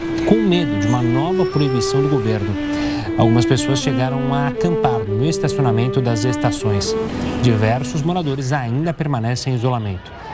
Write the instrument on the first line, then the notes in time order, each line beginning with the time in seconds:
viola
0.00 E4
0.50 D4
1.00 E4
1.25 F#4
1.50 G4
2.25 F#4
2.39 E4
2.51 D4
3.06 E4
3.56 D4
3.81 C4
4.04 B3
4.55 A3
5.07 G3
6.08 D4
6.60 G3
6.84 A3
7.10 B3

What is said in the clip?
com medo de uma nova proibição do governo. Algumas pessoas chegaram a acampar no estacionamento das estações. Diversos moradores ainda permanecem em isolamento.